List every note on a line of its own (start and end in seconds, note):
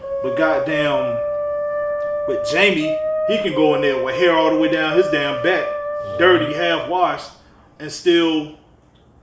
0.00 0.67 C#5
0.67 2.77 D5
2.79 3.49 D#5
3.50 4.88 C5
4.88 6.97 D5